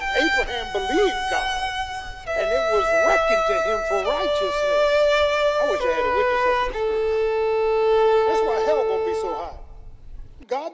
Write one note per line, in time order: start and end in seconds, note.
0.00 0.45 G5
0.47 2.26 F#5
2.26 4.04 E5
4.04 5.79 D5
5.79 6.69 B4
6.72 9.41 A4